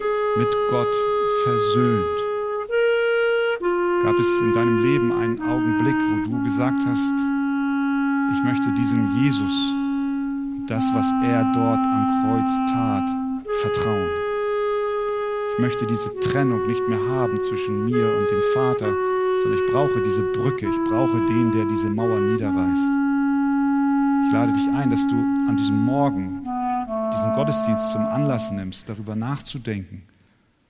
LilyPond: \new Staff \with { instrumentName = "clarinet" } { \time 4/4 \tempo 4 = 67 gis'2. ais'4 | f'2 dis'4 cis'4~ | cis'1 | c'2. gis'4~ |
gis'2 fis'2 | gis'4 fis'2 e'4~ | e'8 fis'8 cis'2.~ | cis'4. b8 a2 | }